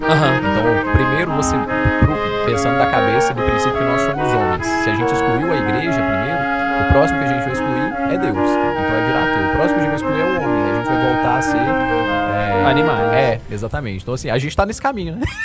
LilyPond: <<
  \new Staff \with { instrumentName = "flute" } { \time 4/4 \tempo 4 = 144 ais'2 c''4 gis'4 | dis''2 f''4 g''4 | gis''4 e''4 fis''4 gis''4 | fis''4 gis''8 fis''8 e''4 f''4~ |
f''2 gis''4 f''8 fis''8 | gis''4 g''2. | gis''2 g''2~ | g''4 f''2 g''4 | }
  \new Staff \with { instrumentName = "oboe" } { \time 4/4 g'8 gis'8 ais'8 g'8 gis'4 dis'4 | gis'4 c''4 cis''2 | dis''4 cis''4 b'8 a'8 gis'4 | cis''4 gis'2.~ |
gis'1 | ais'1 | c''4 ais'2. | c''2 ais'2 | }
  \new Staff \with { instrumentName = "clarinet" } { \time 4/4 dis'2. c'4 | dis'4 gis'2 ais'4 | gis'2 fis'4 e'4~ | e'4 dis'4 cis'2~ |
cis'2 dis'4 cis'8 dis'8 | f'4 dis'2.~ | dis'4 f'4 dis'2~ | dis'2 d'4 ais4 | }
  \new Staff \with { instrumentName = "bassoon" } { \time 4/4 dis8 f8 g8 dis8 gis2 | c'4 gis4 cis'4 c'8 ais8 | c'4 cis'4 dis'4 e'4 | ais4 c'4 cis'2 |
cis4 cis'4 c'4 cis'4 | d'4 dis'2 d'4 | c'4 d'4 dis'4. d'8 | c'8 ais8 gis4 ais4 dis4 | }
>>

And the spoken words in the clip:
Aham. Então, primeiro você, pro- pensando da cabeça do princípio que nós somos homens, se a gente excluiu a igreja primeiro, o próximo que a gente vai excluir é Deus. Então vai virar ateu. O próximo que a gente vai excluir é o homem. Aí a gente vai voltar a ser. É, Animais. é, exatamente. Então, assim, a gente tá nesse caminho, né?